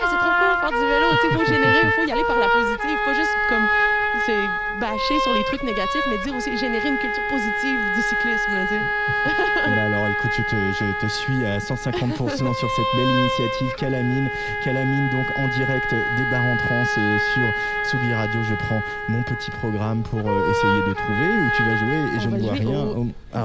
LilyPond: \new Staff \with { instrumentName = "oboe" } { \time 4/4 \tempo 4 = 86 f'4 ais'4 a'4 ais'4 | gis'2. c''4 | cis''4 gis'2.~ | gis'1~ |
gis'4.~ gis'16 c''2 gis'16~ | gis'1~ | gis'1~ | gis'4 ais'4 gis'2 | }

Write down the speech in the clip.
c'est trop cool faire du vélo. Il faut générer, il faut y aller par la positive, pas juste comme c'est bâcher sur les trucs négatifs, mais dire aussi générer une culture positive du cyclisme. Là. Eh ben alors écoute, je te, je te suis à 150% sur cette belle initiative Calamine. Calamine donc en direct des bars en trans euh, sur Tsugi Radio. Je prends mon petit programme pour euh, essayer de trouver où tu vas jouer et On je ne vois rien. au Oh,